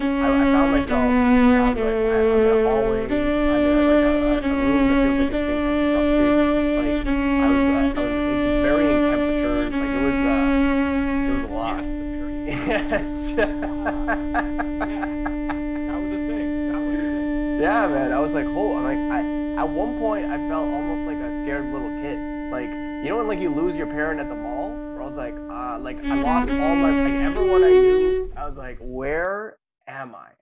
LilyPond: \new Staff \with { instrumentName = "viola" } { \time 4/4 \tempo 4 = 68 cis'4 b4 a4. d'8~ | d'4 cis'4 d'2 | cis'4 d'2 cis'4~ | cis'4 d'2.~ |
d'1~ | d'1~ | d'1~ | d'4. cis'16 b16 cis'4 fis'4 | }